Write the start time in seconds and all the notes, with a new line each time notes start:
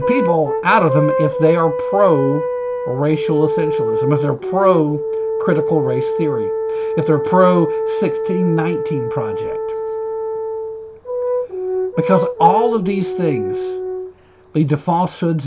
0.00 B4
0.44 A4
0.68 B4
0.87 C5
1.31 B4
3.07 A4
4.40 F#4
4.86 A4
11.04 B4
11.49 F#4
11.93 B4
12.36 A4
12.81 F#4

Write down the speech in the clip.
people out of them if they are pro racial essentialism, if they're pro critical race theory, if they're pro 1619 project. Because all of these things lead to falsehoods